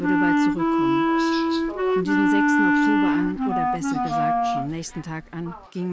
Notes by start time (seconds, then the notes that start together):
0.00 D4
0.55 E4
1.74 F#4
2.04 D4
3.35 C4
3.47 B3
3.79 C#4
3.93 B3
4.08 A#3